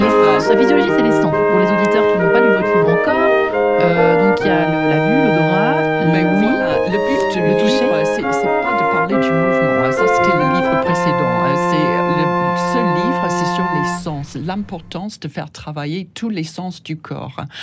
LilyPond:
<<
  \new Staff \with { instrumentName = "trumpet" } { \time 4/4 \tempo 4 = 137 gis'4 ais'2 c''4~ | c''4 ais'4 c''8 d''8 dis''4 | f''2 g''2~ | g''2.~ g''16 gis''8 ais''16~ |
ais''8. gis''2 f''4~ f''16~ | f''8. e''2 f''4 g''16~ | g''8. a''2.~ a''16~ | a''1 | }
  \new Staff \with { instrumentName = "horn" } { \time 4/4 dis'4. f'8 g'4 gis'4~ | gis'4 ais'4 gis'4 g'4 | c''4 ais'2.~ | ais'2~ ais'8. c''4 cis''16~ |
cis''8. c''2 gis'4 ais'16~ | ais'8. c''2.~ c''16~ | c''1~ | c''1 | }
  \new Staff \with { instrumentName = "trombone" } { \time 4/4 c'4 ais4 dis'2~ | dis'1~ | dis'4 d'4 dis'2~ | dis'1~ |
dis'2~ dis'8. cis'8 dis'8 f'16~ | f'8. g'2 f'4~ f'16~ | f'16 e'8 f'2.~ f'16~ | f'1 | }
  \new Staff \with { instrumentName = "tuba" } { \time 4/4 gis4 g4 dis4 gis4~ | gis4 g4 gis8 ais8 c'8 ais8 | gis4 ais4 dis2~ | dis4.~ dis16 dis'8 d'8 c'8 ais8 gis16~ |
gis16 g8 gis2 cis'4~ cis'16~ | cis'8. c'2 a8 f8 c'16~ | c'8. f2.~ f16~ | f1 | }
>>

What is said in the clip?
L'essence, la physiologie, c'est l'essence. Pour les auditeurs qui n'ont pas lu votre livre encore, euh, donc il y a la vue, l'odorat, l'ouïe. Voilà, le but du le livre, c'est pas de parler du mouvement. Hein. Ça, c'était le livre précédent. Hein. C'est ce livre, c'est sur les sens, l'importance de faire travailler tous les sens du corps.